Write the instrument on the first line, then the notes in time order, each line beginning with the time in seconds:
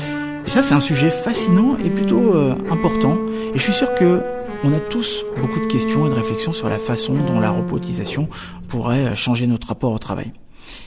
double bass
0.00 D4
0.47 C#4
0.90 B3
1.36 A3
1.78 G3
2.70 A3
3.60 B3
4.48 G#3
5.38 A3
7.17 F3